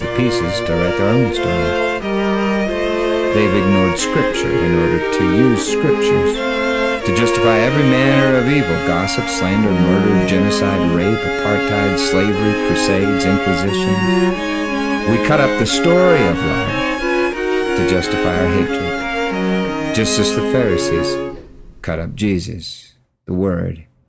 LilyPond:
<<
  \new Staff \with { instrumentName = "violin" } { \time 4/4 \tempo 4 = 90 d''2 f''4 dis''4~ | dis''4 cis''4 c''8 ais'4.~ | ais'8 gis'4 f''4 cis''4 dis''8~ | dis''8 f''2 dis''4.~ |
dis''8 f''4. fis''8 gis''4 f''8~ | f''8 ais''4 gis''4. fis''8 f''8~ | f''8 fis''8 gis''4 fis''2 | f''4 dis''2 cis''4 | }
  \new Staff \with { instrumentName = "violin" } { \time 4/4 f'4 ais'4 c''4 ais'4 | c''4. ais'8 gis'4. g'8~ | g'8 gis'4 c''4 ais'4. | gis'4. ais'2 gis'8~ |
gis'1~ | gis'8 cis''2 c''4 gis'8~ | gis'8 cis''4 b'8 ais'4 gis'4~ | gis'8 ais'4. gis'2 | }
  \new Staff \with { instrumentName = "viola" } { \time 4/4 ais4 f'2 g'4 | f'2 dis'8 f'4 dis'8~ | dis'16 cis'16 c'2 f'4 dis'8~ | dis'8 cis'2. c'8~ |
c'8 cis'2 dis'4 cis'8~ | cis'8 fis'8 f'8 dis'8 cis'8 dis'4 cis'8~ | cis'4 dis'8 f'8 fis'8 f'8 dis'8 c'8 | cis'2 c'4 f'4 | }
  \new Staff \with { instrumentName = "cello" } { \time 4/4 ais,4 ais4 a4 g4 | a4 ais4 c'8 cis'8 dis'4~ | dis'8 gis4 a4 ais4 c'8~ | c'8 cis'4 ais4 fis4 gis8~ |
gis8 cis'2 c'4 cis'8~ | cis'8 fis4 gis2 cis'8 | b8 ais8 c'8 cis'8 dis'8 cis'8 c'8 gis8 | cis'8 ais8 fis8 dis8 gis4 cis4 | }
>>